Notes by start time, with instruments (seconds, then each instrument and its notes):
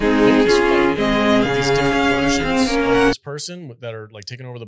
0.00 cello G#3, viola C4, violin D#4 G#4
0.45 viola C#4, cello C#4, violin F4
0.95 cello G#3, viola C4, violin G#4 D#5
1.42 cello C#3, viola C#4, violin F5
1.91 cello C#4
2.43 cello C4, viola C4
2.66 cello A#3, viola C#4, violin A#4
2.91 violin F#5